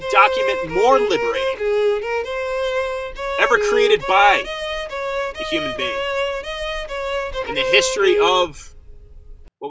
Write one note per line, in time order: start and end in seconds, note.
0.00 0.67 C5
0.69 0.91 A#4
0.91 1.11 G#4
1.11 1.33 A#4
1.33 1.56 C5
1.58 2.02 G#4
2.02 2.23 A#4
2.23 3.12 C5
3.16 3.55 C#5
3.55 3.99 G#4
4.00 4.44 C#5
4.44 4.88 D#5
4.89 5.34 C#5
5.34 5.78 D#5
5.78 6.43 C#5
6.43 6.87 D#5
6.87 7.32 C#5
7.33 7.44 C5
7.46 7.54 A#4
7.54 7.99 C5
8.00 8.45 G#4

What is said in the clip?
document more liberating ever created by a human being in the history of what